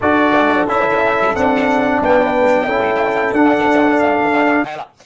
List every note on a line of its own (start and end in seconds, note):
0.00 0.67 D4
0.00 0.68 F#4
0.00 2.00 A4
0.00 0.67 D5
0.67 1.34 C#4
0.67 1.34 E4
0.67 1.35 E5
1.34 2.01 C4
1.34 2.68 D4
1.34 2.01 F#5
2.02 2.67 B3
2.02 2.65 B4
2.02 3.34 G5
2.65 3.32 C#4
2.65 3.34 E4
2.65 4.64 A4
3.32 4.64 D4
3.32 3.99 F#5
3.99 4.64 F5